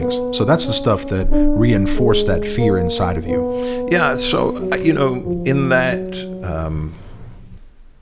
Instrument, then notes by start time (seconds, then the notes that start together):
tuba
0.00 B3
0.64 C#4
1.31 D4
1.95 G#3
2.57 A#3
3.27 B3
4.58 F#3
5.24 F3
5.89 F#3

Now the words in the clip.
things. So that's the stuff that reinforced that fear inside of you. Yeah, so uh, you know, in that um,